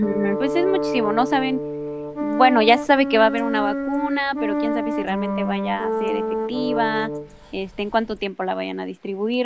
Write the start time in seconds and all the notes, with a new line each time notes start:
0.00 D3
2.14 D4
2.89 C#4
4.33 D4
5.07 G3
5.77 A3
6.51 D3